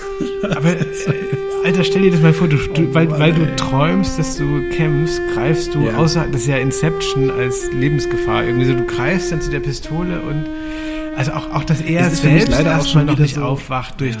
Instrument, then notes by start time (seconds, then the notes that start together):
viola
0.00 G4
3.26 C4
4.36 F4
6.54 G4
7.59 F4
9.83 D#4
12.01 C#4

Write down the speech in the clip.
aber äh, Alter, stell dir das mal vor, du, du oh, weil, weil du träumst, dass du kämpfst, greifst du, ja. außer, das ist ja Inception als Lebensgefahr, irgendwie so, du greifst dann zu der Pistole und also auch, auch dass er selbst leider schon noch nicht so, aufwacht durch ja.